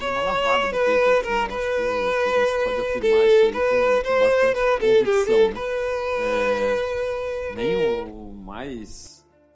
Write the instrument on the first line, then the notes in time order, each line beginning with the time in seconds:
violin
0.00 C#5
0.72 B4
1.23 A#4
1.49 B4
3.01 A4
3.53 B4
4.04 C5
4.54 B4
4.80 A4
5.05 G4
5.26 A4
5.55 B4
7.55 A#4